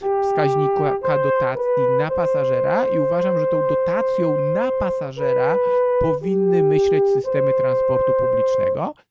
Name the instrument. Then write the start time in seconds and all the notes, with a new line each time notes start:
horn
0.01 G4
1.02 C5
1.55 B4
2.07 C5
5.16 B4
6.21 G4
7.24 C5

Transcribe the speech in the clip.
wskaźnika dotacji na pasażera i uważam, że tą dotacją na pasażera powinny myśleć systemy transportu publicznego,